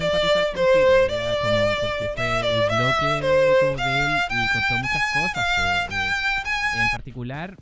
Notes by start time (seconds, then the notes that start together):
0.00 D5
0.55 C5
1.09 D5
2.16 E5
2.42 D5
2.69 E5
3.21 C5
3.77 F5
4.29 G5
4.82 G#5
5.34 F5
5.90 G5
6.44 G#5